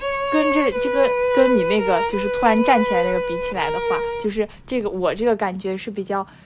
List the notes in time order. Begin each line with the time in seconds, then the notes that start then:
0.00 C#5
0.71 B4
1.77 A#4
2.11 B4
3.55 A#4